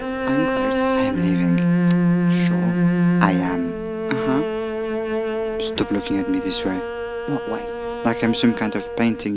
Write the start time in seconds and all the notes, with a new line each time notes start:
0.00 C4
1.14 F3
3.46 A3
5.78 A#3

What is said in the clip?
I'm close. I am leaving. Sure. I am. Uh huh. Stop looking at me this way. What way? Like I'm some kind of painting